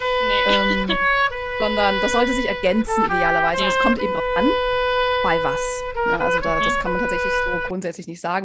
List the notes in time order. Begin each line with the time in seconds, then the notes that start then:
0.00 B4
0.88 C#5
1.30 B4
2.87 A4
3.08 G4
3.52 C5
3.97 B4
5.95 A#4
6.19 B4
6.41 C#5
6.84 B4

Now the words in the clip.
Nee. Ähm, sondern das sollte sich ergänzen, idealerweise. Ja. Und es kommt eben darauf an, bei was. Ja, also da, mhm. das kann man tatsächlich so grundsätzlich nicht sagen.